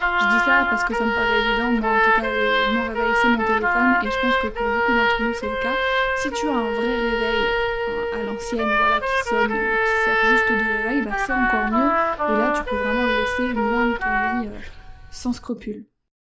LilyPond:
\new Staff \with { instrumentName = "oboe" } { \time 4/4 \tempo 4 = 133 f'2 ais'2 | a'4 c''4. ais'4 a'8 | f'4 c''4 ais'2 | c''2 ais'2~ |
ais'2. d''4 | c''8 ais'8 a'2.~ | a'8 g'8 fis'4 e'4 d'4 | b'2 ais'4 fis'4 | }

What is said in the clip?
je dis ça parce que ça me paraît évident. Moi, en tout cas, mon réveil c'est mon téléphone et je pense que pour beaucoup d'entre nous c'est le cas. Si tu as un vrai réveil à l'ancienne, voilà, qui sonne, qui sert juste de réveil, bah c'est encore mieux. Et là, tu peux vraiment le laisser loin de ton lit euh, sans scrupule.